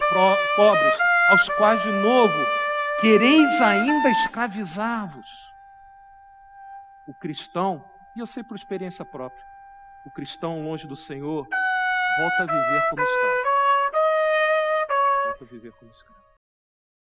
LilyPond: \new Staff \with { instrumentName = "trumpet" } { \time 4/4 \tempo 4 = 125 d''4. dis''8 f''4 d''4~ | d''2. f''4 | a''4 g''2.~ | g''1~ |
g''1~ | g''1 | fis''2 e''4 b'4 | cis''4 dis''2 cis''4 | }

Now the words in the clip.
pobres, aos quais de novo quereis ainda escravizar-vos? O cristão, e eu sei por experiência própria, o cristão longe do Senhor volta a viver como escravo. Volta a viver como escravo.